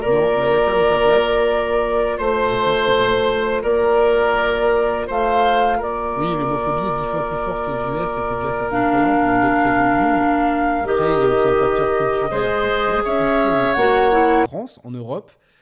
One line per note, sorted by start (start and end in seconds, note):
0.00 2.18 A#3
0.00 8.69 F4
0.00 2.17 A#4
0.00 2.17 D5
2.17 3.63 A3
2.17 3.62 C5
3.62 5.08 A#3
3.62 5.07 A#4
3.62 5.07 D5
5.07 5.81 A3
5.07 5.77 C5
5.07 5.82 F5
5.77 10.85 A#3
5.77 12.28 A#4
5.77 8.70 D5
8.70 10.85 D4
8.70 10.86 F5
10.85 12.30 D#3
10.85 12.29 G4
10.85 13.03 D#5
12.30 13.03 G#3
12.30 13.75 G#4
12.30 13.03 C5
13.04 13.76 C#4
13.04 14.46 C#5
13.04 13.73 E5
13.73 14.46 A#3
13.73 14.11 F#4
13.73 14.45 F#5
14.11 14.46 E4